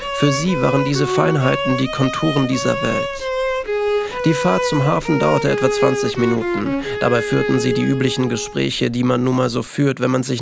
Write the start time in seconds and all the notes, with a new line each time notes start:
0.00 C#5
0.47 B4
0.94 F#4
1.39 C#5
1.84 D#5
2.52 C#5
3.19 C5
3.65 G#4
4.10 B4
5.03 A#4
5.45 G#4
6.14 F#4
6.40 F4
6.63 C#4
6.83 G#4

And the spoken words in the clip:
Für sie waren diese Feinheiten die Konturen dieser Welt. Die Fahrt zum Hafen dauerte etwa 20 Minuten. Dabei führten sie die üblichen Gespräche, die man nun mal so führt, wenn man sich